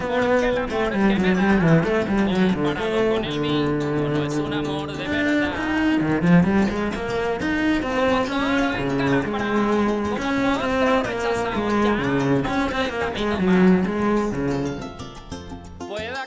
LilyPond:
\new Staff \with { instrumentName = "cello" } { \time 4/4 \tempo 4 = 130 b4. a8 g8 fis8 g8 e8 | a8 g8 fis8 d8 a4 d4~ | d2. d'4 | dis'4 dis8 f8 g8 gis8 ais4 |
dis'4 c'4 cis'4 cis4 | gis2 cis'4 c'4 | ais4 gis4 cis4 cis'8 c'8 | ais8 gis8 fis4 gis4 cis4 | }